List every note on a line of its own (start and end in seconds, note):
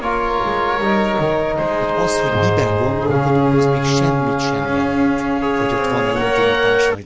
0.00 0.38 A#3
0.00 0.80 F4
0.00 1.57 A#4
0.00 1.54 C#5
0.44 0.78 G#3
0.78 1.16 G3
0.78 3.11 D#4
1.18 1.57 D#3
1.57 2.33 G#3
1.57 5.41 G#4
1.57 3.09 C5
2.33 3.09 G#2
3.09 4.63 C#3
3.09 5.41 C#4
3.09 6.14 F5
4.63 5.76 C#4
5.41 6.18 G#4
5.41 6.95 C#5
5.76 6.15 C4
6.14 6.95 A#3
6.14 6.95 A#4
6.14 6.91 F#5